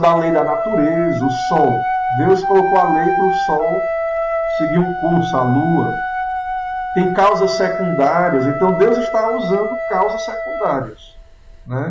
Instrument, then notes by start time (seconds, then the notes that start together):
flute
0.00 E5
1.19 F#5
2.41 G5
3.58 E5
4.79 F#5
7.19 E5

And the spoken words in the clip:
da lei da natureza, o sol. Deus colocou a lei para o sol seguir um curso, a lua. Tem causas secundárias, então Deus está usando causas secundárias, né?